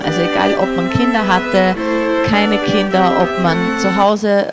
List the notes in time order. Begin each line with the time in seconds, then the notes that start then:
0.00 B3 D4 G4 D5
0.59 C4 E5
0.89 A4
1.15 G#3 B3 B4
1.74 A3 E4 A4 C5
2.30 B3 D4 D5
2.61 G4
2.89 C4 E5
3.19 B3
3.33 C4
3.46 A3 A4 F#5